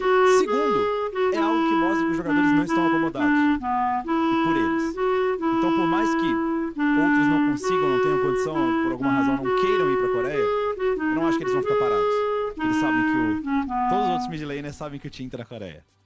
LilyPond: \new Staff \with { instrumentName = "clarinet" } { \time 4/4 \tempo 4 = 134 fis'4 gis'4. fis'8 e'4~ | e'4 d'4 e'4 d'4 | b4 e'2 fis'4 | e'2. d'4~ |
d'4 fis'2 e'4 | cis'4 fis'2 gis'4 | fis'8 dis'8 e'8 fis'8 gis'2 | dis'2 cis'8 b4. | }